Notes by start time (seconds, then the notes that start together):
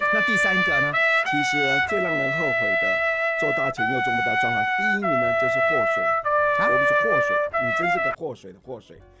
0.00 D5
0.92 E5
1.25 F#5
1.88 E5
3.76 F#5
5.02 E5
6.24 D5
7.52 E5
7.82 F5
7.97 E5